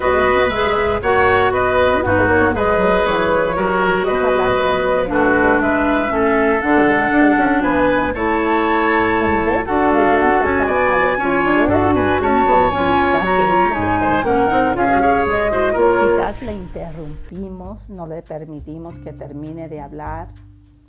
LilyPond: <<
  \new Staff \with { instrumentName = "flute" } { \time 4/4 \tempo 4 = 118 dis''4 e''4 fis''4 dis''4 | b'8 cis''8 dis''4 cis''2 | dis''2 b'4 e''4~ | e''4 fis''2 gis''4 |
a''2. fis''8 f''8 | fis''8 gis''2~ gis''8 fis''8 gis''8 | a''4 gis''4 ais''4 gis''4 | fis''4 f''4 dis''4 cis''4 | }
  \new Staff \with { instrumentName = "oboe" } { \time 4/4 b'2 cis''4 b'4 | fis'4 b'2 ais'4 | b'2 fis'4 b'4 | a'2. b'4 |
cis''2. a'4~ | a'4 d''4 cis''4 a'8 b'8 | cis''2.~ cis''8 c''8 | ais'4 gis'8 cis''4 c''8 ais'4 | }
  \new Staff \with { instrumentName = "clarinet" } { \time 4/4 fis'4 gis'4 fis'2 | dis'4 gis'2 fis'4~ | fis'2 d'2 | cis'4 d'2. |
e'2. fis'4~ | fis'2 f'4 fis'4~ | fis'4 f'4 fis'8 f'8 dis'4 | cis'8 dis'8 f'16 fis'16 gis'4 fis'8 f'4 | }
  \new Staff \with { instrumentName = "bassoon" } { \time 4/4 b4 gis4 ais4 b4~ | b8 ais8 gis8 fis8 e4 fis4 | b,4 b4 a4 gis4 | a4 d4 d'8 cis'8 b4 |
a2. d'4~ | d'8 cis'8 b4 cis'8 d'4. | cis'8 b8 cis'4 fis4 gis4 | ais8 c'8 cis'4 gis4 ais4 | }
>>